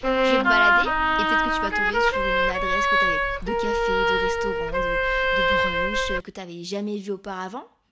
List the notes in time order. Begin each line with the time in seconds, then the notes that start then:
0.03 C4
0.44 F4
0.84 D#4
1.71 G#4
1.93 A#4
2.11 C5
2.53 C#5
3.46 A#4
4.73 C5